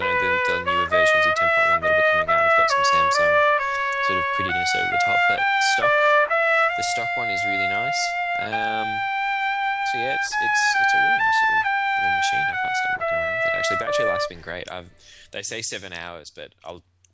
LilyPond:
\new Staff \with { instrumentName = "trumpet" } { \time 4/4 \tempo 4 = 134 b'4. cis''8 dis''4 e''4 | dis''4 e''4 cis''4 d''4 | cis''2 fis''4 f''4 | g''4 d''4 e''4 f''4~ |
f''2. g''4~ | g''2. gis''4 | g''4 a''4 g''2 | fis''4 e''2 d''4 | }